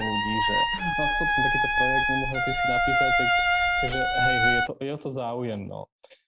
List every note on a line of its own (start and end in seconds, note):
0.00 0.78 A#5
0.79 2.34 G#5
2.34 3.90 F5
3.91 4.67 F#5